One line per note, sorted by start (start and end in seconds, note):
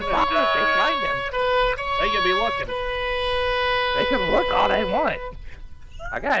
0.00 1.32 C#5
1.32 1.76 B4
1.77 2.65 C#5
2.68 5.32 B4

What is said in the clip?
and problem if they uh, find him. they gonna be looking. They can look all they want. I got